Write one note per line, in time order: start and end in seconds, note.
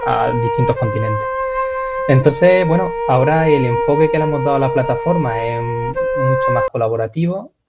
0.00 0.74 A#4
0.75 2.23 C5
2.23 5.94 A#4
5.95 6.68 C5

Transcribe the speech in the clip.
distintos continentes. Entonces, bueno, ahora el enfoque que le hemos dado a la plataforma es mucho más colaborativo.